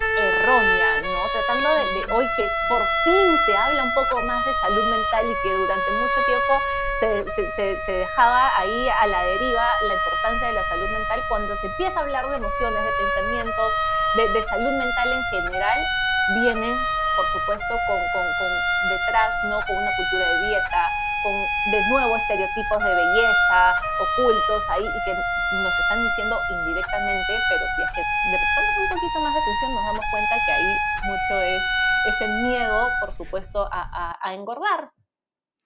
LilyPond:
\new Staff \with { instrumentName = "oboe" } { \time 4/4 \tempo 4 = 58 a'4 cis''4 e''2 | dis''4 cis''2 dis''4~ | dis''1 | cis''4 dis''4 f''4 fis''4 |
dis''4 f''2 fis''4 | gis''2 f''4 dis''4 | f''2 fis''4 gis''4 | ais''4 gis''4 fis''2 | }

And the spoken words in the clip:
errónea, ¿no? Tratando de, hoy que por fin se habla un poco más de salud mental y que durante mucho tiempo se, dejaba ahí a la deriva la importancia de la salud mental, cuando se empieza a hablar de emociones, de pensamientos, de, de salud mental en general, vienen por supuesto, con, con, detrás, ¿no? Con una cultura de dieta, con de nuevo estereotipos de belleza ocultos ahí y que nos están diciendo indirectamente, pero si es que le prestamos un poquito más de atención, nos damos cuenta que ahí mucho es ese miedo, por supuesto, a, a engordar,